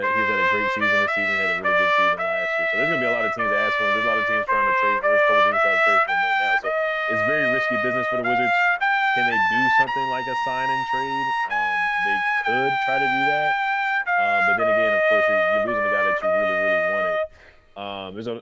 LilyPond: \new Staff \with { instrumentName = "trumpet" } { \time 4/4 \tempo 4 = 111 c''4. d''8 e''4 d''4 | e''2~ e''16 d''4.~ d''16~ | d''16 c''4 d''4 e''4 g''8.~ | g''16 dis''2. f''8.~ |
f''16 g''4 a''4 ais''4.~ ais''16~ | ais''4~ ais''16 gis''4.~ gis''16 g''4~ | g''2 f''4 dis''4~ | dis''4 d''4 dis''2 | }